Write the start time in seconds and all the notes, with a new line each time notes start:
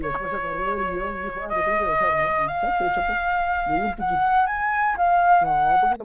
0.02 C#5
1.48 D#5
2.47 F5
3.98 F#5
4.46 G#5
4.97 F5
5.44 F#5